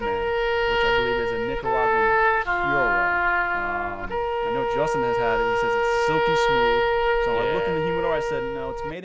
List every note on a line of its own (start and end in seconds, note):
0.00 1.62 A#4
1.64 2.45 A4
2.45 4.07 F4
4.09 8.93 A#4